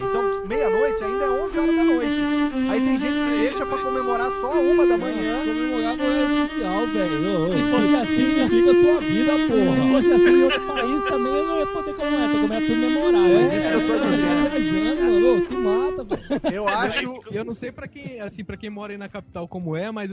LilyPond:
\new Staff \with { instrumentName = "viola" } { \time 4/4 \tempo 4 = 120 g'4 a'4 g'4 e'4 | d'4 c'4 d'4 g'4~ | g'4 f'4 dis'2 | d'4 dis'2 d'4 |
dis'4 f'4 dis'4 c'4 | f'4 g'2. | d'4 dis'4 f'4 dis'4 | d'4 dis'4 f'4 fis'4 | }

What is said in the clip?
Então, meia-noite ainda é 11 horas da noite. Aí tem gente que aí, deixa aí. comemorar só a uma da manhã. Ah, comemorar no horário oficial, velho. Se fosse si- assim, Simplifica a sua vida, porra. Se fosse assim em outro país também, eu não ia poder comemorar. Tem que comemorar tudo memorável. É, isso que eu tô é, dizendo. tá viajando, mano. Ô, se mata, velho. Eu Eu não sei pra quem, assim, para quem mora aí na capital como é, mas